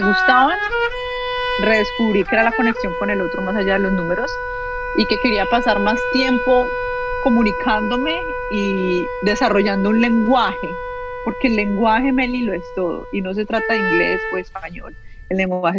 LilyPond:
\new Staff \with { instrumentName = "oboe" } { \time 4/4 \tempo 4 = 133 fis'4 gis'8 ais'8 b'2~ | b'4 g'8 a'8 b'2~ | b'1~ | b'1~ |
b'1~ | b'1~ | b'1~ | b'2 a'2 | }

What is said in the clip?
gustaban, redescubrí que era la conexión con el otro más allá de los números y que quería pasar más tiempo comunicándome y desarrollando un lenguaje, porque el lenguaje, Meli, lo es todo, y no se trata de inglés o español, el lenguaje